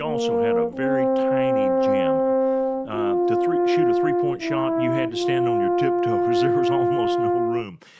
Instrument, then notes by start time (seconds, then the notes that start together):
horn
0.00 A#3
0.71 C4
2.92 F4
4.39 E4
5.11 F4